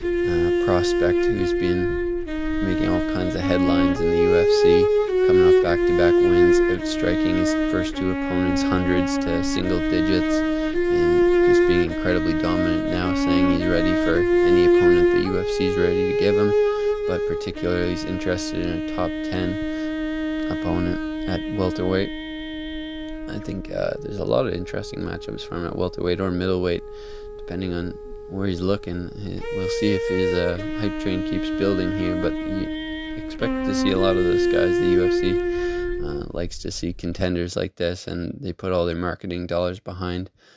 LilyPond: \new Staff \with { instrumentName = "viola" } { \time 4/4 \tempo 4 = 53 f'2 dis'4 cis'8 gis'8~ | gis'8 fis'8 f'4 dis'4 cis'4~ | cis'8 dis'4 f'4 dis'4 cis'8 | dis'8 f'4 gis'2 dis'8~ |
dis'1~ | dis'4 gis'2.~ | gis'2 ais'4 dis'4~ | dis'4. c'8 f'2 | }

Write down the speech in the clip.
uh, prospect who's been making all kinds of headlines in the UFC, coming off back to back wins, outstriking his first two opponents hundreds to single digits, and just being incredibly dominant now, saying he's ready for any opponent the UFC is ready to give him, but particularly he's interested in a top 10 opponent at welterweight. I think uh, there's a lot of interesting matchups for him at welterweight or middleweight, depending on where he's looking. We'll see if his uh, hype train keeps building here, but you expect to see a lot of those guys. The UFC uh, likes to see contenders like this, and they put all their marketing dollars behind